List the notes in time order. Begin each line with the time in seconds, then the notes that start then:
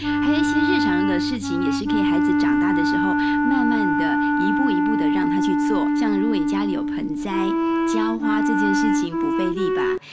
0.00 D4
1.38 C#4
1.82 D4
7.29 E4
8.18 D4
9.08 E4
9.53 F#4